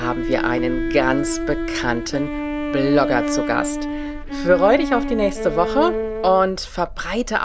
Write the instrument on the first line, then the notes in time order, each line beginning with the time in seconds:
viola
0.00 E4
2.10 D4
4.28 C#4
5.34 A3